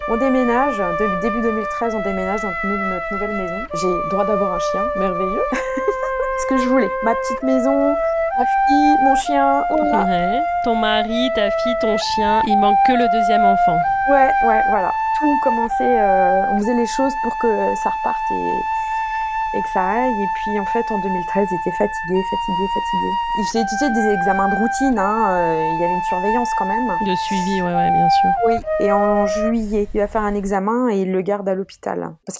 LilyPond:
\new Staff \with { instrumentName = "flute" } { \time 4/4 \tempo 4 = 65 d''2 e''2 | d''2 c''2 | e''4 g''4 f''2 | e''4 a''8 g''8 f''4 g''4 |
a''4 g''4 a''2~ | a''1 | ais''4. g''4. a''4~ | a''2 g''8. f''16 dis''4 | }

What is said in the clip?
On déménage, début 2013, on déménage dans notre nouvelle maison. J'ai le droit d'avoir un chien, merveilleux. Ce que je voulais. Ma petite maison, ma fille, mon chien. Ton mari, ta fille, ton chien. Il manque que le deuxième enfant. Ouais, ouais, voilà. Tout commençait. Euh, on faisait les choses pour que ça reparte et, et que ça aille. Et puis en fait, en 2013, il était fatigué, fatigué, fatigué. Il faisait, tu sais, des examens de routine. Hein, euh, il y avait une surveillance quand même. De suivi, ouais, ouais, bien sûr. Oui. Et en juillet, il va faire un examen et il le garde à l'hôpital parce